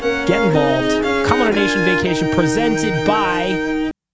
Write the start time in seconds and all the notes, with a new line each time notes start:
0.00 A#3 C#4 A#4 F#5
0.26 F5
0.50 C4 D#4 D#5
0.77 G#4
1.02 C#4 F5
1.25 D#4 F#5
1.52 D4 F4 A#4 G#5
2.04 D#4 G5
2.54 D#3
3.07 D#4